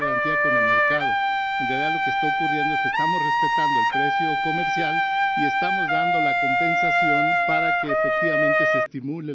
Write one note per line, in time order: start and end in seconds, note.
0.00 0.98 D5
1.00 2.93 G5
2.93 3.91 A#5
3.92 5.88 G5
5.88 7.85 F5
7.87 8.86 D#5